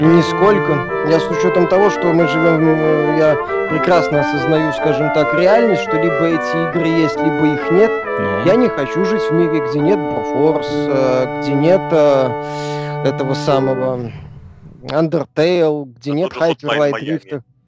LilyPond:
<<
  \new Staff \with { instrumentName = "trumpet" } { \time 4/4 \tempo 4 = 138 d''2. c''4 | d''8 e''8 f''4 d''2 | e''4 f''8 g''4 a''8 g''8 f''8~ | f''8 e''8 f''8 e''4 d''4 e''8~ |
e''8 fis''4 e''4 d''4 cis''8~ | cis''2~ cis''8 fis''4.~ | fis''1~ | fis''2. b'4 | }
  \new Staff \with { instrumentName = "horn" } { \time 4/4 a'2 ais'4 a'8 g'8 | f'8 g'8 a'4 f'4. g'16 a'16 | ais'8 a'16 g'16 c''8 d''8 b'8 e''4. | d''4. cis''4 b'4 a'8~ |
a'2~ a'8 b'4 a'8~ | a'1~ | a'1~ | a'2. g'4 | }
  \new Staff \with { instrumentName = "trombone" } { \time 4/4 f'2 e'2 | d'4 c'4 ais8 c'8 d'8 e'16 f'16 | g'8 e'8 c'8 d'8 g'8 e'8 d'16 cis'16 d'8 | f'8 ais'4 a'8 g'8 fis'4 e'8~ |
e'8 d'4 cis'4 e'4.~ | e'2~ e'8 d'4.~ | d'1~ | d'1 | }
  \new Staff \with { instrumentName = "tuba" } { \time 4/4 f8 e8 d8 f8 g4 a4 | ais4 a4 ais4. a8 | g8 c'8 a8 d'8 e'8 cis'8 a8 d'8 | ais8 g4 a4 b4 cis'8~ |
cis'8 d'4 a4 gis4 a8~ | a2~ a8 d'4.~ | d'8 d2.~ d8~ | d2. g4 | }
>>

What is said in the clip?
Нисколько. Я с учетом того, что мы живем, э, я прекрасно осознаю, скажем так, реальность, что либо эти игры есть, либо их нет. Но... Я не хочу жить в мире, где нет Broforce, э, где нет э, этого самого Undertale, где нет Hyper Light Drifter,